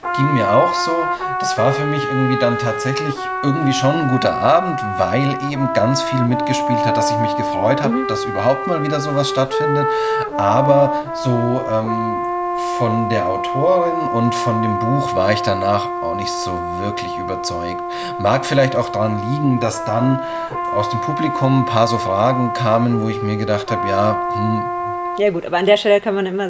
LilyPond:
\new Staff \with { instrumentName = "trombone" } { \time 4/4 \tempo 4 = 76 f'4. fis'8 gis'2 | fis'2. e'4 | d'2 g'2 | a'4 d'4 e'4 f'4~ |
f'1~ | f'1~ | f'4 e'4 f'2~ | f'4 g'4 f'2 | }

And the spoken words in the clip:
Ging mir auch so. Das war für mich irgendwie dann tatsächlich irgendwie schon ein guter Abend, weil eben ganz viel mitgespielt hat, dass ich mich gefreut habe, mhm. dass überhaupt mal wieder sowas stattfindet. Aber so ähm, von der Autorin und von dem Buch war ich danach auch nicht so wirklich überzeugt. Mag vielleicht auch daran liegen, dass dann aus dem Publikum ein paar so Fragen kamen, wo ich mir gedacht habe, ja, hm, ja gut, aber an der Stelle kann man immer